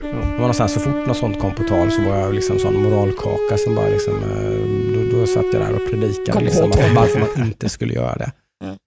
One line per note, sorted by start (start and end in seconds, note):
0.01 1.57 D4
1.57 2.10 E4
2.10 3.15 F#4
3.17 4.21 G#4
4.21 6.31 F#4
6.34 7.35 G#4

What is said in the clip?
Ja. Det var någonstans, så fort något sånt kom på tal så var jag liksom sån moralkaka som bara liksom, eh, då, då satt jag där och predikade liksom, varför man inte skulle göra det.